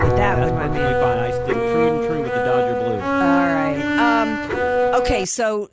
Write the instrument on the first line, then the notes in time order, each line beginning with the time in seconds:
double bass
0.02 B2
0.74 B3
1.52 A#3
2.26 B3
3.00 C#4
3.75 D4
4.52 B3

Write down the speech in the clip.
with that Yeah, that's one, my perfectly man. fine. I stick true and true with the Dodger blue. All right. Um, okay, so